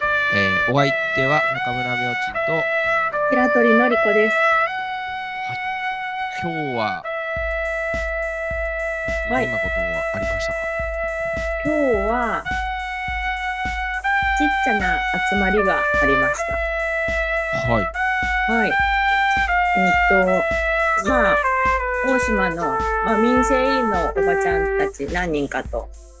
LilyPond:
\new Staff \with { instrumentName = "trumpet" } { \time 4/4 \tempo 4 = 77 d''4 e''4 fis''4 e''4 | d''4 e''4 fis''2~ | fis''4 e''2.~ | e''1 |
fis''2 g''4 fis''4 | d''4 e''2 fis''4 | g''4 f''4 e''4 d''8 c''8 | b'4 a'2 g'4 | }